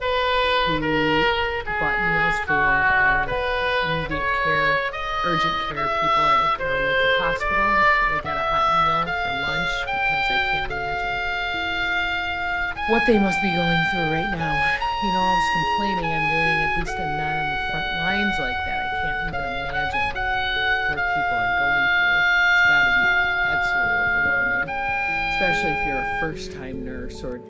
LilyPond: \new Staff \with { instrumentName = "oboe" } { \time 4/4 \tempo 4 = 73 b'4 ais'4 gis'4 fis'4 | b'4 cis''4 dis''4 e''4 | c''4 d''4 e''4 f''4 | g''4 f''2~ f''8 gis''8 |
g''4. gis''8 ais''4. gis''8~ | gis''8 fis''2. f''8 | fis''16 gis''16 fis''4 f''2~ f''8~ | f''2 g''2 | }